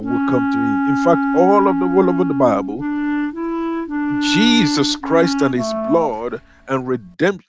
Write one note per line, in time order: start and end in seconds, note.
0.00 2.77 C#4
2.77 3.32 D4
3.32 3.87 E4
3.87 4.98 D4
5.00 5.54 C#4
5.54 6.10 A3